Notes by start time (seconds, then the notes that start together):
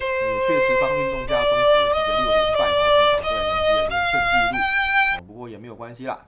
0.00 C5
1.28 D5
1.92 D#5
2.54 D5
3.23 D#5
3.90 F5
4.52 G5